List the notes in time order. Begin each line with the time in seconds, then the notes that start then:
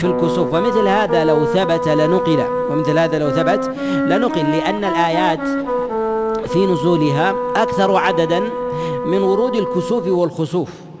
0.02 B2
0.52 B3
1.07 A#3
1.58 B3
3.22 C4
3.75 C#4
4.27 D#4
4.82 E4
5.11 D#4
5.36 C#4
5.64 B3
5.88 A3
6.46 B3